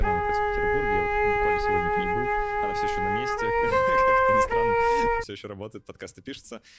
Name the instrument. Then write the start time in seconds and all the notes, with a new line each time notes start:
flute
0.02 G#4
3.38 A#4
3.71 C5
4.49 A#4